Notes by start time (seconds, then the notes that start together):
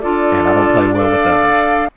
0.00 D4 F4 A4 D5
0.94 A4 D5 F5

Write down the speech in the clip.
and I don't play well with others.